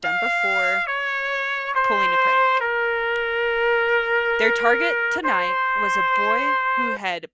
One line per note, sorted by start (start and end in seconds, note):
0.03 0.87 F5
0.87 1.74 C#5
1.74 2.60 C5
2.60 5.21 A#4
5.23 6.97 C5